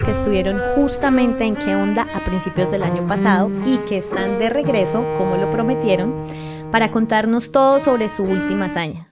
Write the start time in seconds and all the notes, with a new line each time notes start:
0.01 C4
0.51 B3
1.04 C4
1.54 D4
2.05 D#4
2.56 D#3
2.84 F3
3.11 G3
3.60 G#3
4.15 A#3
4.64 D#3
7.72 D#4
8.28 D4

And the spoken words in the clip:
que estuvieron justamente en qué onda a principios del año pasado y que están de regreso, como lo prometieron, para contarnos todo sobre su última hazaña,